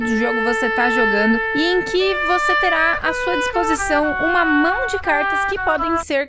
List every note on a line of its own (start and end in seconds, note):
0.00 1.99 A4
1.99 3.00 D5
3.03 3.53 B4
3.53 3.77 A4
3.77 4.01 G4
4.01 5.02 F#4
5.04 5.54 G4
5.55 5.78 F#4
5.78 6.03 E4